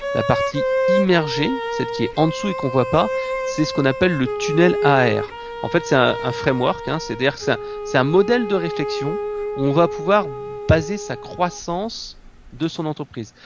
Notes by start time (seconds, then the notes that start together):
0.00 C#5
0.54 C5
1.07 A#4
2.15 C5
4.23 G#4
5.30 A#4
7.38 G#4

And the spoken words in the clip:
La partie immergée, celle qui est en dessous et qu'on voit pas, c'est ce qu'on appelle le tunnel AR. En fait, c'est un, framework, hein, c'est-à-dire que c'est un, modèle de réflexion où on va pouvoir baser sa croissance de son entreprise.